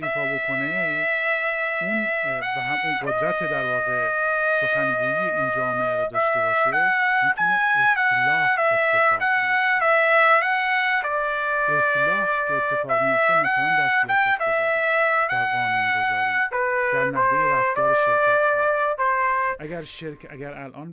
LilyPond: \new Staff \with { instrumentName = "trumpet" } { \time 4/4 \tempo 4 = 98 e''1 | fis''4 dis''2.~ | dis''2 e''4 fis''4 | gis''4 fis''4 e''4 fis''4 |
e''4 fis''4 d''2~ | d''4 e''4 fis''4 g''8 e''8~ | e''4 fis''2 b'4 | c''4 d''2 c''4 | }